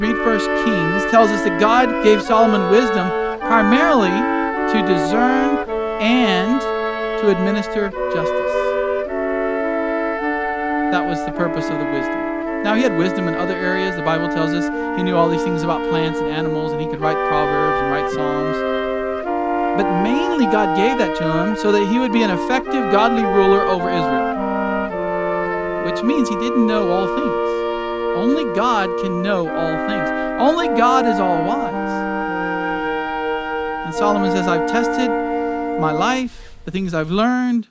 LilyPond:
<<
  \new Staff \with { instrumentName = "flute" } { \time 4/4 \tempo 4 = 53 d''4 e''4 fis''4 g''4 | fis''4 e''2 d''4 | e''4 fis''4 e''2 | f''2. g''4 |
dis''4 f''8 g''16 gis''16 g''8 dis''8 ais''4 | g''4 f''8 dis''8 d''8 dis''8 d''4~ | d''2 dis''4 f''4 | g''2 f''2 | }
  \new Staff \with { instrumentName = "oboe" } { \time 4/4 a'4. b'8 cis''4 d''8 a'8~ | a'8 b'8 cis''2 b'4 | a'2 gis'4 a'4~ | a'4 ais'2 d''4 |
c''4 ais'2. | dis''8 d''8 c''8 ais'8 a'4 ais'4~ | ais'2 g'4 ais'4~ | ais'1 | }
  \new Staff \with { instrumentName = "clarinet" } { \time 4/4 fis'4 e'4 a'4 d'8 e'8 | fis'8 gis'8 a'2 fis'8 g'8 | fis'8 e'8 d'4 e'2 | d'2. g'4~ |
g'4 f'4 dis'4. f'8 | g'4 c'4 f'2~ | f'2 dis'4 d'4 | dis'2 d'2 | }
  \new Staff \with { instrumentName = "bassoon" } { \time 4/4 d'4 cis'4 b8 a8 b8 cis'8 | d'4 a2 b4 | cis'4 d'2 cis'4 | d'4 ais2 b4 |
c'4 d'4 dis'4. d'8 | c'8 ais8 a8 g8 f4 ais4~ | ais2 c'4 ais8 gis8 | g8 f8 dis4 ais2 | }
>>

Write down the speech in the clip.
read First Kings, tells us that God gave Solomon wisdom primarily to discern and to administer justice. That was the purpose of the wisdom. Now, he had wisdom in other areas. The Bible tells us he knew all these things about plants and animals, and he could write proverbs and write psalms. But mainly, God gave that to him so that he would be an effective, godly ruler over Israel, which means he didn't know all things. Only God can know all things, only God is all wise. And Solomon says, I've tested my life, the things I've learned